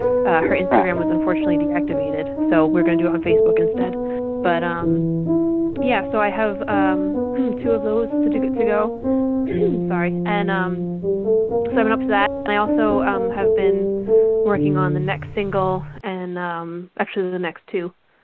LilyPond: \new Staff \with { instrumentName = "tuba" } { \time 4/4 \tempo 4 = 128 b4 cis'4 dis'4 d'4 | cis'4 dis'4 e'4 a4 | b2~ b16 e4 e'8.~ | e'16 cis'2 d'4 b8.~ |
b16 cis'4 d'8 c'8 ais4 c'8.~ | c'16 f2.~ f16 g8 | a8 ais8 c'4 cis'4 d'8 c'8 | ais8 a8 g4 a4 d4 | }